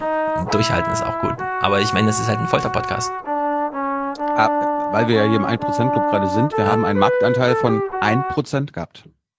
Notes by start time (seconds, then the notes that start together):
0.00 D#4
0.50 E4
1.38 F#4
3.25 D4
3.71 C#4
4.17 D4
5.14 C#4
5.59 D4
6.51 A4
6.95 B4
7.46 A4
7.66 G4
7.92 F#4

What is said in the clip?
Durchhalten ist auch gut. Aber ich meine, das ist halt ein Folter-Podcast. Ah, weil wir ja hier im 1%-Club gerade sind, wir ja. haben einen Marktanteil von 1% gehabt.